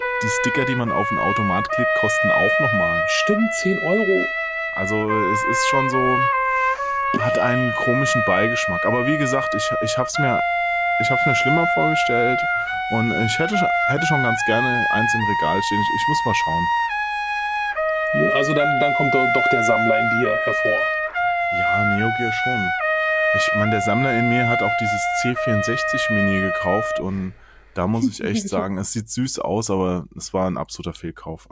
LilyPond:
\new Staff \with { instrumentName = "trumpet" } { \time 4/4 \tempo 4 = 71 b'4 cis''4 dis''2 | e''2 c''4 cis''8 c''8 | cis''8 dis''2.~ dis''8 | f''2. fis''4 |
f''8 fis''8 gis''4 ais''2 | gis''4 dis''4 f''2 | dis''4 f''4 fis''4 dis''4 | f''2 dis''2 | }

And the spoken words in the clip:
die Sticker, die man auf ein Automat klebt, kosten auch nochmal. Stimmt, 10 Euro. Also es ist schon so, hat einen komischen Beigeschmack. Aber wie gesagt, ich, ich hab's mir, ich hab's mir schlimmer vorgestellt und ich hätte, hätte schon ganz gerne eins im Regal stehen. Ich, ich muss mal schauen. Ne? Also dann, dann kommt doch der Sammler in dir hervor. Ja, Neo Geo schon. Ich meine, der Sammler in mir hat auch dieses C64 Mini gekauft und da muss ich echt sagen, es sieht süß aus, aber es war ein absoluter Fehlkauf.